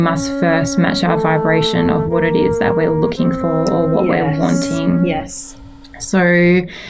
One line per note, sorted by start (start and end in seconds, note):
0.00 1.04 C#4
1.04 2.09 A3
2.09 3.14 A#3
3.15 4.21 C4
4.21 5.26 C#4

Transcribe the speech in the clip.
must first match our vibration of what it is that we're looking for or what Yes. we're wanting. Yes. So